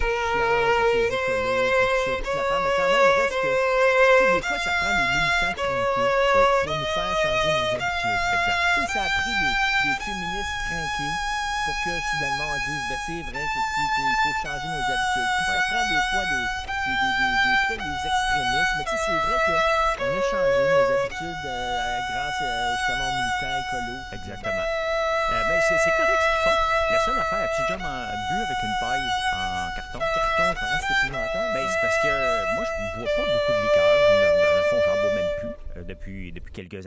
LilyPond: \new Staff \with { instrumentName = "violin" } { \time 4/4 \tempo 4 = 54 ais'4 c''4 cis''4 c''4 | f''4 cis''4 dis''4 f''4 | g''4 gis''2. | a''4 fis''2 g''4 |
fis''4 e''4 cis''4 fis''4~ | fis''2 e''2~ | e''4 fis''2 e''8 fis''16 g''16 | e''4.~ e''16 d''2~ d''16 | }